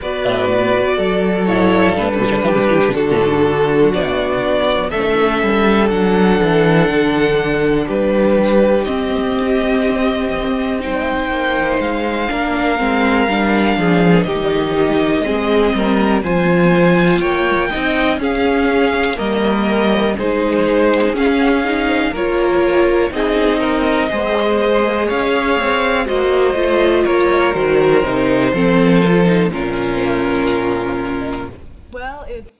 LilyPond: <<
  \new Staff \with { instrumentName = "violin" } { \time 4/4 \tempo 4 = 61 d''4. cis''8 b'4 a'4 | d''4 e''4 fis''2 | b'4 dis''2 g''4 | f''2~ f''8 dis''4.~ |
dis''8 gis''4 g''4 f''4 dis''8~ | dis''8 c''4 f''4 cis''4 dis''8~ | dis''4. f''4 dis''4 cis''8 | c''2 ais'2 | }
  \new Staff \with { instrumentName = "violin" } { \time 4/4 b'4 a'4. g'8 fis'4~ | fis'4 a'2. | g'2. c''4~ | c''8 ais'4. gis'8 g'4 gis'8 |
ais'8 c''4 cis''8 dis''8 gis'4 ais'8~ | ais'8 gis'2 ais'4 gis'8 | ais'8 c''4 cis''4 c''4 ais'8~ | ais'4 a'4 f'2 | }
  \new Staff \with { instrumentName = "viola" } { \time 4/4 fis'4. e'8 d'2~ | d'4 cis'4 d'2~ | d'4 c'2 dis'4~ | dis'8 d'8 c'8 d'4 dis'4 c'8~ |
c'8 f'4. dis'8 cis'4 ais8~ | ais8 dis'4 cis'8 dis'8 f'4 dis'8~ | dis'8 gis'2 fis'8 f'4 | fis'8 dis'8 c'8 f'16 dis'16 cis'2 | }
  \new Staff \with { instrumentName = "cello" } { \time 4/4 b4 fis4 g4 d4 | b4 a8 g8 fis8 e8 d4 | g4 c'2~ c'8 ais8 | gis8 ais8 gis8 g8 f8 dis4 gis8 |
g8 f4 ais8 c'8 cis'4 g8~ | g8 gis4 cis'4 ais4 c'8~ | c'8 gis4 cis'8 c'8 ais8 a8 ais8 | dis8 c8 f4 ais,2 | }
>>